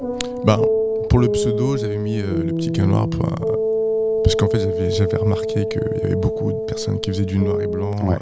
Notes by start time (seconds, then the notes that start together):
0.00 B3
0.55 A3
1.15 G#3
2.27 E3
3.40 A3
7.38 G#3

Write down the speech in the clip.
Ben, pour le pseudo, j'avais mis le petit cas noir pour, parce qu'en fait, j'avais, remarqué qu'il y avait beaucoup de personnes qui faisaient du noir et blanc Ouais.